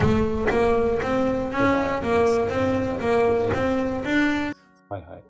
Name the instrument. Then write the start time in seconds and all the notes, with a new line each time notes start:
double bass
0.00 A3
0.50 A#3
1.02 C4
1.52 C#4
2.03 A#3
2.49 C4
3.00 A#3
3.53 C4
4.05 D4